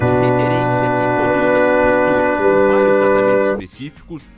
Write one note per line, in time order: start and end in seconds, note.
0.00 1.20 B2
0.00 3.58 D4
0.00 2.40 F#4
0.00 3.58 B4
1.21 2.38 B3
2.38 3.58 G3
2.38 3.60 B4